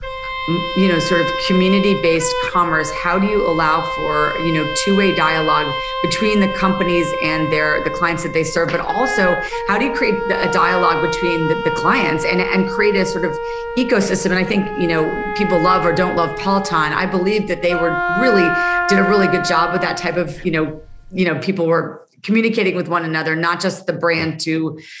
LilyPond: \new Staff \with { instrumentName = "oboe" } { \time 4/4 \tempo 4 = 95 c''2.~ c''8 b'8 | c''1~ | c''1~ | c''2 gis'4 ais'4~ |
ais'1~ | ais'2. gis'4~ | gis'1 | f'1 | }